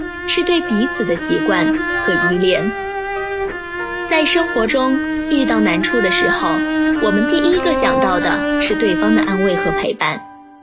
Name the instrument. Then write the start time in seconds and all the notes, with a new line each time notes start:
cello
0.00 F4
1.18 D#4
1.77 F4
2.33 G4
3.51 F4
4.67 D#4
5.81 F4
6.37 D#4
6.95 D4
7.56 C4
8.10 D4
8.68 D#4
9.26 G4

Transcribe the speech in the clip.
是对彼此的习惯和依恋。在生活中遇到难处的时候，我们第一个想到的是对方的安慰和陪伴；